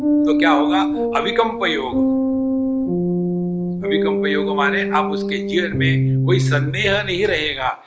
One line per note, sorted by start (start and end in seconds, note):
0.00 0.94 D4
0.94 1.89 A#3
1.91 2.86 C4
2.86 3.81 F3
3.81 5.71 G3
5.72 6.68 C3